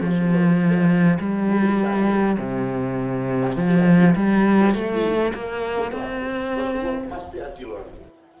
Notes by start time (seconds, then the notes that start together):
0.00 F3
1.19 G3
2.38 C3
3.56 F3
4.15 G3
4.74 A3
5.34 A#3
5.91 C4